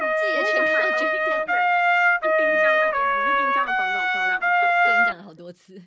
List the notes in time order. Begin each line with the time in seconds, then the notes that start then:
0.00 D#5
1.47 F5
2.22 D#5
2.92 C#5
3.66 F#5
4.41 F5